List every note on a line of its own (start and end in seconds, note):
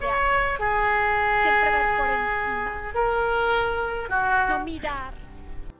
0.00 0.59 C#5
0.59 2.94 G#4
2.94 4.09 A#4
4.09 4.68 F#4